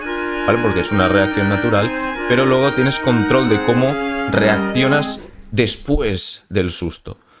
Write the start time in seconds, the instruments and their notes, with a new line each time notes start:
0.00 cello D4, clarinet F4, trumpet A#4, violin G#5
0.86 cello D#4, clarinet D#4, violin G5
1.30 cello D4
1.72 cello C4, trumpet C5, violin G#5
2.15 cello D4, clarinet F4, trumpet A#4
2.59 clarinet D#4, cello D#4, violin G5
3.04 violin F#5
3.45 cello C4, trumpet G#4
3.89 clarinet C#4, cello C#4, violin F5
4.32 cello G3, trumpet A#4, violin D#5
4.74 cello G#3, clarinet C4, trumpet G#4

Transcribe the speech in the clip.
¿vale? Porque es una reacción natural, pero luego tienes control de cómo reaccionas después del susto,